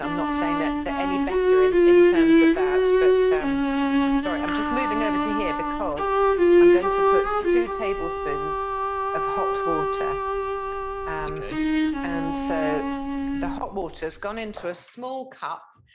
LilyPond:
\new Staff \with { instrumentName = "viola" } { \time 4/4 \tempo 4 = 141 d'2 cis'4 fis'4 | f'4 e'4 fis'2 | cis'2 d'2~ | d'2 g'4 f'4 |
g'4 gis'8 f'8 g'2~ | g'1~ | g'2. dis'4 | cis'1 | }